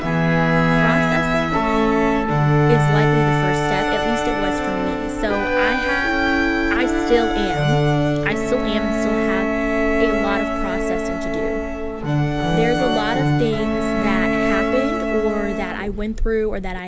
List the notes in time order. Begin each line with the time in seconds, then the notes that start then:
0.00 E3 B3 G#4 E5
1.51 A3 C#4 A4
2.27 D3 D4 F#5
3.77 D4
4.53 C4
5.28 B3 B4 G5
6.03 C#4 E4 A4
6.78 D4 F#5
7.53 D3 D4
8.28 A3 C#4 E5
12.03 D3 D4 F#5
12.42 E3
12.79 F#3
13.15 D3
13.51 A3 C#4 E5